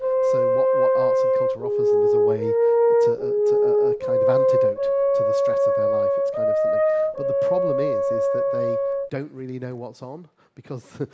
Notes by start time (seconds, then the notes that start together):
0.00 C5
1.60 G#4
2.38 A#4
3.18 G#4
4.00 C5
4.75 C#5
6.33 D#5
7.14 C#5